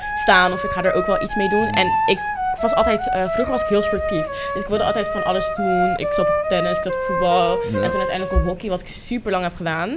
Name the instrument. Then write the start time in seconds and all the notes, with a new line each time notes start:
flute
0.00 G#5
0.42 C#5
0.84 D#5
1.28 G#5
1.71 A5
2.15 G#5
2.35 F#5
2.57 E5
2.98 F#5
3.24 E5
3.44 D#5
4.26 C#5
4.71 D#5
5.56 F5
6.00 D5
6.42 D#5
6.87 C5
7.28 A#4
7.73 C5
8.15 C#5